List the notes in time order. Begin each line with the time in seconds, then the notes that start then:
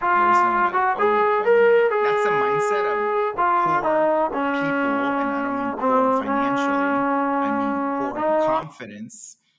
0.01 F4
0.72 F#4
0.98 G#4
1.44 A#4
1.90 G#4
3.37 F4
3.82 D#4
4.33 C#4
5.79 C4
6.24 C#4
8.15 D#4